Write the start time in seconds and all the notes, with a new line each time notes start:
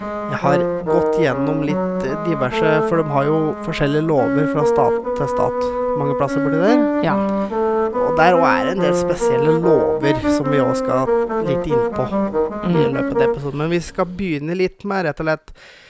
0.00 G#3
0.41 F3
0.85 D#3
1.27 C#3
1.67 F#3
2.07 G#3
2.50 A3
2.91 G#3
4.15 C#4
4.58 A#3
5.03 B3
6.24 C#4
6.64 D4
7.07 G3
7.49 A3
7.91 B3
8.32 C4
8.76 F3
9.18 A#3
9.61 D#3
10.00 D#4
10.22 D4
10.42 C4
11.05 A#3
11.28 A3
11.43 F3
11.69 A#3
11.91 G#3
12.09 G3
12.32 D#3
12.49 G#3
12.73 A#3
12.91 C#4
13.14 A#3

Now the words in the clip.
Jeg har gått gjennom litt diverse, for de har jo forskjellige lover fra stat til stat mange plasser borti der. ja. Og der òg er det en del spesielle lover som vi òg skal litt inn på i Mm. løpet av episoden. Men vi skal begynne litt med rett og slett